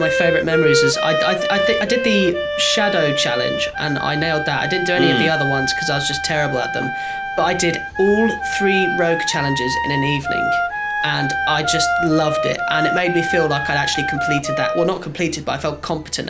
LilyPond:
\new Staff \with { instrumentName = "clarinet" } { \time 4/4 \tempo 4 = 129 c''4 ais'4 dis''4 d''4 | c''4 d''2. | g''1~ | g''1~ |
g''4 gis''4 g''4. gis''8 | ais''2 f''4 gis''4 | g''4 f''4 dis''4 f''4 | g''4 gis''4 g''8 f''8 dis''4 | }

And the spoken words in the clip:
my favorite memories is I I I, th- I did the Shadow challenge, and I nailed that. I didn't do any of the other ones because I was just terrible at them, but I did all three Rogue challenges in an evening. And I just loved it, and it made me feel like I'd actually completed that. Well, not completed, but I felt competent